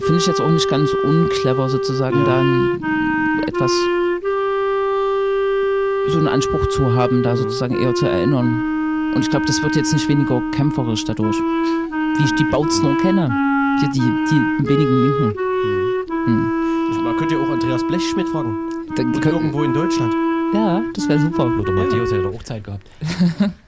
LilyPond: \new Staff \with { instrumentName = "clarinet" } { \time 4/4 \tempo 4 = 86 g'2. f'4 | dis'4 f'4 g'2~ | g'2. f'4 | dis'1 |
e'4 dis'4 e'4 cis'4 | dis'4 gis'4 fis'4 e'4~ | e'2. dis'4 | e'2 d'8 e'8 fis'4 | }